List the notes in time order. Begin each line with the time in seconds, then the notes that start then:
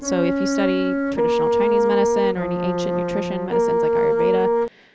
0.00 C#4
1.16 A#3
2.35 F3
3.49 A#3